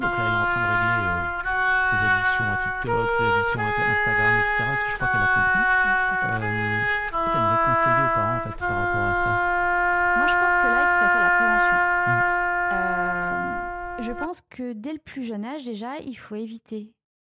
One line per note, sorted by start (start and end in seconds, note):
0.00 1.43 F4
1.43 2.86 F#4
2.87 3.57 A#4
3.57 4.99 G#4
4.99 6.40 F#4
6.40 7.11 G#4
7.11 8.54 E4
8.60 14.27 F4